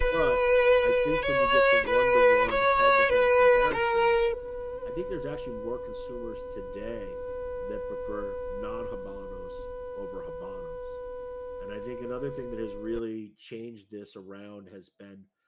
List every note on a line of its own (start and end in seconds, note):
0.00 1.22 B4
1.22 1.84 C#5
1.86 2.48 B4
2.50 3.09 C#5
3.09 3.71 B4
3.73 4.32 A#4
4.32 12.98 B4